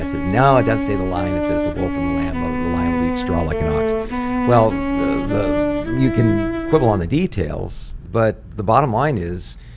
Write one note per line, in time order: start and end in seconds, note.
0.00 1.16 C#4
1.16 1.74 D4
1.76 2.33 C#4
2.33 3.50 B3
3.50 4.09 A3
4.10 4.68 B3
4.68 5.27 C#4
5.27 5.85 D4
5.85 7.03 E4